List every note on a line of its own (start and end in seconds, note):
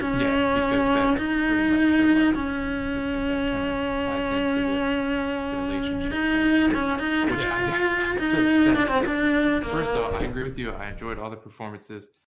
0.00 1.17 C#4
1.17 2.34 D#4
2.34 6.11 C#4
6.11 6.69 D#4
6.74 6.98 C#4
6.98 7.28 D#4
7.30 8.17 F4
8.18 8.75 D#4
8.75 8.87 D4
8.87 9.02 C4
9.06 9.62 D4
9.62 10.20 A#3